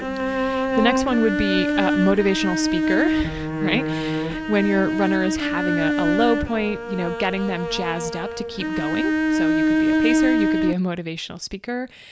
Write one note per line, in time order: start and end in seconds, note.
0.00 1.07 C4
1.08 2.15 D4
2.17 3.23 D#4
3.23 4.31 D#3
4.31 5.39 D#4
5.39 6.45 D4
6.45 8.60 A#3
8.60 10.73 D#4